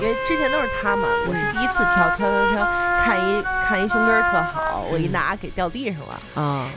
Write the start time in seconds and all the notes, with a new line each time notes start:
0.00 C5
0.84 A#4
1.32 G#4
1.54 F#4
1.73 F4
2.18 A#4
2.57 F4
3.43 F#4
3.88 F4
4.52 D#4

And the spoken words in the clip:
因为之前都是他嘛，我是嗯第一次挑，挑挑挑，看一看一胸针儿特好，我一嗯拿给掉地上了，啊。